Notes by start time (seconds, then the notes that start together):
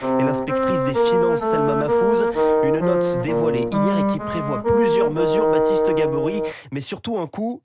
0.00 C3
0.47 C4
0.93 A#3
1.39 A3
1.86 A#3
2.34 D#3
2.79 F3
3.25 A#2
3.71 G3
4.17 G#3
4.63 A#3
5.14 D#3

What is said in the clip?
et l'inspectrice des finances Selma Mahfouz. Une note dévoilée hier et qui prévoit plusieurs mesures, Baptiste Gabory, mais surtout un coût